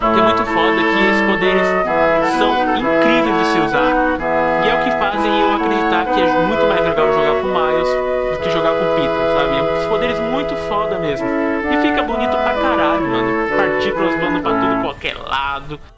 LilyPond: <<
  \new Staff \with { instrumentName = "flute" } { \time 4/4 \tempo 4 = 129 cis''2. dis''4 | e''8. fis''4~ fis''16 e''4 fis''4~ | fis''4 e''2 gis''4 | fis''2 e''2 |
dis''2 e''2~ | e''1~ | e''4 fis''4 e''4 d''4 | cis''4 b'2 a'4 | }
  \new Staff \with { instrumentName = "oboe" } { \time 4/4 e'4 a'2. | gis'8. a'16 b'8. a'16 gis'4 cis''4 | b'8 fis'8 gis'2 b'4 | cis''4 b'2 cis''4 |
b'1~ | b'1 | a'2 b'2 | a'2 gis'4 e'4 | }
  \new Staff \with { instrumentName = "clarinet" } { \time 4/4 a4 e'2 fis'4 | b8 e'4 dis'8 e'2 | dis'4 b2 e'4~ | e'4 dis'4 gis'4 fis'4~ |
fis'2 gis'2~ | gis'1 | e'4 d'4 b4 e'4~ | e'4 fis'4 e'8 d'8 cis'4 | }
  \new Staff \with { instrumentName = "bassoon" } { \time 4/4 a,4 a4 g4 fis4 | e4 b,4 e4 a4 | b4 e2 gis4 | a4 b4 e4 ais4 |
b2 e2~ | e1 | cis'4 d'4 gis2 | a4 d4 e4 a,4 | }
>>